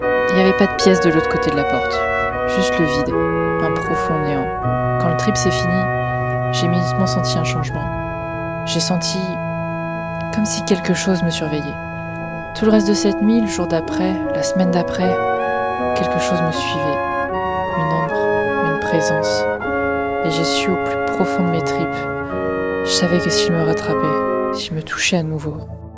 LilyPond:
<<
  \new Staff \with { instrumentName = "trumpet" } { \time 4/4 \tempo 4 = 78 dis''4 cis''4 fis''8 e''8 dis''4 | cis''2 dis''2~ | dis''2 gis''2~ | gis''1~ |
gis''2.~ gis''8 fis''8 | gis''2~ gis''8 ais''4 gis''8~ | gis''4 fis''8 f''2~ f''8~ | f''4 dis''2. | }
  \new Staff \with { instrumentName = "horn" } { \time 4/4 b'4 cis''8 b'8 cis''4 b'4~ | b'4 ais'4 b'2~ | b'1~ | b'1~ |
b'2~ b'8 cis''4.~ | cis''8 dis''4 cis''2~ cis''8~ | cis''8 c''4 gis'2~ gis'8~ | gis'4 ais'4 gis'4. fis'8 | }
  \new Staff \with { instrumentName = "trombone" } { \time 4/4 fis'1 | gis'4 fis'2.~ | fis'2 e'2~ | e'1~ |
e'2.~ e'8 fis'8~ | fis'4. f'4 fis'8 f'8 dis'8 | cis'8 dis'4 cis'2~ cis'8~ | cis'2. c'4 | }
  \new Staff \with { instrumentName = "tuba" } { \time 4/4 b4 ais2 b4 | e4 fis4 b,2~ | b,2 e2~ | e1~ |
e8 e'4. dis'8 cis'8 b8 ais8~ | ais8 b4 cis'4 fis4 gis8~ | gis4. cis'2~ cis'8 | cis4 fis4 gis2 | }
>>